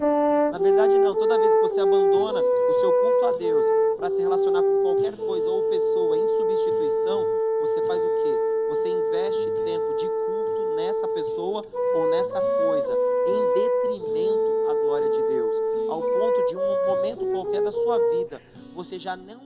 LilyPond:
\new Staff \with { instrumentName = "horn" } { \time 4/4 \tempo 4 = 105 d'4 g'4 a'4 g'4 | b'2 a'4 g'4~ | g'4 a'2.~ | a'1~ |
a'1~ | a'8 b'4 cis''4 b'4.~ | b'8 a'2.~ a'8 | b'4 cis''4 fis'8 gis'8 ais'4 | }